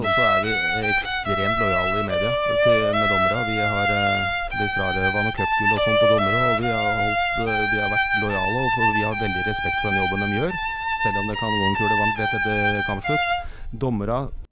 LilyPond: \new Staff \with { instrumentName = "violin" } { \time 4/4 \tempo 4 = 143 e''4 fis''4 g''8 fis''8 e''4~ | e''4 d''2 e''4 | f''2~ f''8. g''4~ g''16~ | g''8. a''4 d''4 e''4 f''16~ |
f''4.~ f''16 g''2 a''16~ | a''4.~ a''16 g''2~ g''16~ | g''4 a''2 ais''4 | a''4 g''2 f''4 | }